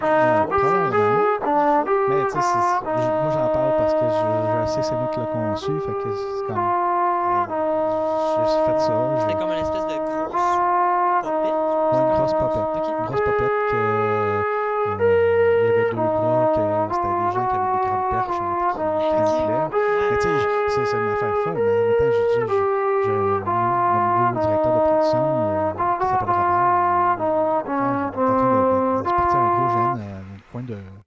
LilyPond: \new Staff \with { instrumentName = "trombone" } { \time 4/4 \tempo 4 = 64 dis'8 g'8 gis'8 d'8 g'8 f'8 dis'4~ | dis'2 g'4 f'4 | dis'2. f'4 | dis'2 gis'2 |
ais'4 dis'4 f'8 fis'4 f'8 | dis'4 gis'2 ais'4 | g'4 f'4 dis'4. f'16 fis'16 | f'4 dis'8 cis'8 c'4 f'4 | }